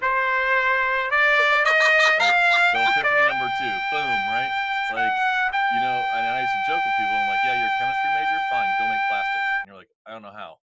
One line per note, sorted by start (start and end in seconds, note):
0.01 1.10 C5
1.10 1.65 D5
1.65 2.19 D#5
2.19 2.74 F5
2.74 3.02 G5
3.03 3.29 D5
3.29 4.94 G5
4.96 5.51 F#5
5.52 9.65 G5